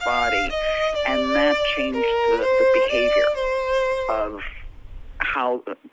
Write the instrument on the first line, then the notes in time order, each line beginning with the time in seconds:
violin
0.00 F5
0.49 D#5
0.94 D5
1.93 A#4
2.42 C5
2.89 D5
3.35 C5